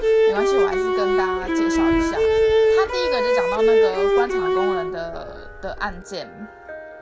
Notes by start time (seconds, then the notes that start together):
0.00 A4
0.36 G4
0.71 F#4
1.47 E4
2.15 A4
2.88 B4
3.56 A4
3.94 G4
4.30 F#4